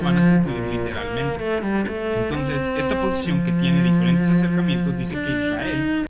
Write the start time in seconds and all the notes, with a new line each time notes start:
0.00 F3
0.45 A#2
0.94 A#3
1.39 A3
1.62 G3
1.87 A3
2.34 C4
3.24 F3
5.13 D4
5.59 D#4